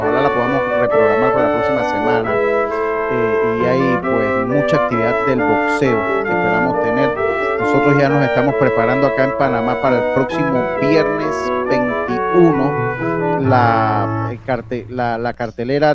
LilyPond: <<
  \new Staff \with { instrumentName = "trumpet" } { \time 4/4 \tempo 4 = 134 d''2 e''4 fis''4~ | fis''4 e''4 c''2~ | c''8 d''8 e''4 d''4 e''4 | f''4 e''4 f''4 d''4 |
e''4 f''4 g''4 e''4~ | e''4 fis''2 gis''8 fis''8 | e''8 d''8 cis''4 d''4 cis''4 | b'2 a'2 | }
  \new Staff \with { instrumentName = "horn" } { \time 4/4 a'4 b'8 d''4 cis''8 d''4~ | d''8 cis''8 b'4 a'2~ | a'8 b'8 c''4 d''4 a'4~ | a'2.~ a'8 ais'8~ |
ais'8 a'4. d''4 cis''4~ | cis''2 b'2~ | b'4 fis'4. gis'8 a'4~ | a'4 gis'4 e'2 | }
  \new Staff \with { instrumentName = "trombone" } { \time 4/4 fis'2 a'2 | d'4 e'2. | f'4 g'4. f'8 e'4 | d'4 cis'4 d'2 |
g'4 f'4 ais'4 e'4~ | e'2 dis'4 e'4~ | e'2 d'8 e'8 fis'4~ | fis'4 e'8 d'8 cis'2 | }
  \new Staff \with { instrumentName = "tuba" } { \time 4/4 d'8 cis'8 b4 a4 d'8 cis'8 | b8 a8 gis4 a2 | f4 c'4 b4 cis'4 | d'4 a8 g8 f4 ais4 |
a16 f'16 cis'8 d'4 ais4 a4~ | a4 ais4 b4 e8 fis8 | gis4 ais8 b4. fis8 e8 | d8 b,8 e4 a,2 | }
>>